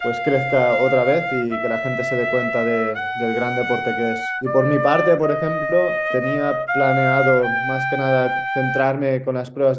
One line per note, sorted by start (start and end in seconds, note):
0.00 1.47 F5
1.50 2.94 E5
2.94 4.42 F#5
4.45 5.19 D5
5.22 6.67 D#5
6.67 7.41 F5
7.42 8.88 G5